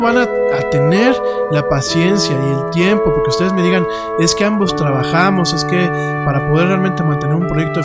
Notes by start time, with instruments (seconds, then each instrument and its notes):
0.00 tuba G#3, trombone B3, horn B4, trumpet E5
0.93 trumpet D5
1.85 tuba E3, trombone E4, horn G#4
2.76 tuba A3, horn A4, trumpet C#5
4.60 tuba D3, trombone F#4, trumpet D5
7.39 trombone G4, trumpet E5